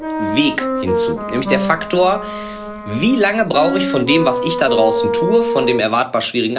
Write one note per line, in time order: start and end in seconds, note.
0.00 0.57 D#4
0.57 0.85 C4
0.85 1.14 A#3
1.15 1.44 G#3
1.44 1.73 G3
1.74 3.48 G#3
3.50 4.05 C#4
4.05 4.63 B3
4.65 5.81 A#3